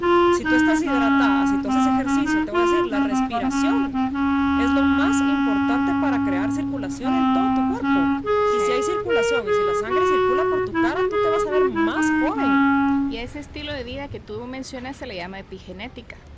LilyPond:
\new Staff \with { instrumentName = "clarinet" } { \time 4/4 \tempo 4 = 146 f'4 dis'4 cis'2 | c'4 cis'8 dis'8 f'4 cis'8 c'8 | ais16 c'16 cis'4 c'8 cis'2~ | cis'1~ |
cis'4 c'2 cis'4 | gis'2 ais'4 gis'4 | fis'2 e'8 fis'8 gis'4 | fis'8 e'8 dis'4 cis'2 | }